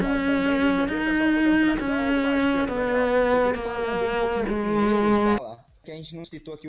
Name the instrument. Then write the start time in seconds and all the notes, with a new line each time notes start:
cello
0.00 C#4
0.88 D#4
1.79 C#4
2.68 B3
3.55 A#3
4.48 G#3